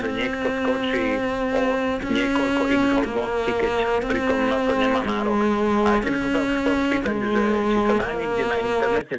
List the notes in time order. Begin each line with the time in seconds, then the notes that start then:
0.00 C4
2.02 C#4
3.04 A#3
4.02 C4
5.05 G#3
6.02 C#4
7.05 G#3
8.02 A#3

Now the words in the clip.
že niekto skočí o niekoľko x hodností, keď pritom na to nemá nárok. A ešte by som sa chcel spýtať, že či sa dá niekde na internete